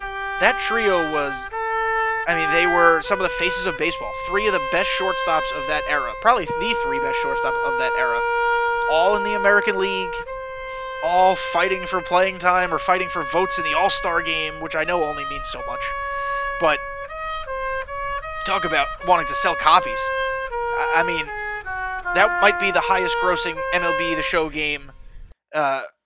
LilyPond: \new Staff \with { instrumentName = "oboe" } { \time 4/4 \tempo 4 = 79 g'2 a'4 g'4 | b'4 c''2.~ | c''8 ais'2.~ ais'8~ | ais'4. c''2~ c''8~ |
c''8 cis''2. dis''8~ | dis''8 cis''2 dis''8 c''8 cis''8 | dis''4 cis''4 c''4 ais'4 | gis'8 fis'8 f'4 ais'4 c''4 | }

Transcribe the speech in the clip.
that trio was I mean, they were some of the faces of baseball. Three of the best shortstops of that era, probably the three best shortstop of that era, all in the American League, all fighting for playing time or fighting for votes in the All Star game, which I know only means so much. But talk about wanting to sell copies. I mean, that might be the highest grossing MLB The Show game uh,